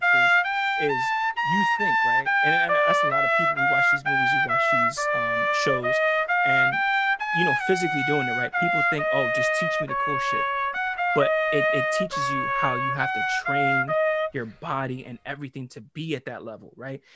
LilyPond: \new Staff \with { instrumentName = "trumpet" } { \time 4/4 \tempo 4 = 134 f''4 g''4 a''4 ais''4 | a''4 g''4 d''4 e''4 | f''4 g''4 e''4 d''4~ | d''4 dis''4 f''4 g''4 |
gis''4 fis''2 f''4 | dis''2 cis''2 | fis''8 f''8 dis''2 cis''4~ | cis''4 fis''4 f''4 dis''4 | }